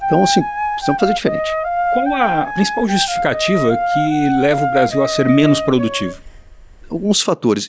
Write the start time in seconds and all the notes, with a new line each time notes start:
0.00 G5
0.39 G#5
0.81 G5
0.98 F5
1.24 D#5
1.64 F5
2.04 G5
2.44 G#5
2.87 G5
3.07 F5
3.29 D#5
3.69 F5
4.08 F#5
4.49 F5
4.90 D#5
5.76 C#5